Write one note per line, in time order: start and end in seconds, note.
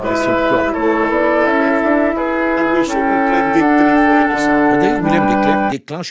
0.00 0.71 G#3
0.00 3.56 E4
0.00 0.72 B4
0.00 0.73 E5
0.72 1.09 A3
0.72 2.15 A4
0.72 1.09 C#5
1.09 1.45 B3
1.09 1.45 D5
1.45 1.81 C#4
1.45 2.16 E5
1.83 2.13 D4
2.13 2.85 E4
2.13 2.87 G#4
2.13 2.88 B4
2.86 3.57 C#4
2.86 5.02 A4
2.86 3.60 G5
3.56 5.71 D4
3.56 4.29 D4
3.56 3.95 F#5
3.95 4.27 G5
4.27 5.01 D3
4.27 4.99 F#5
5.01 5.72 G3
5.01 5.72 B4
5.01 5.72 G5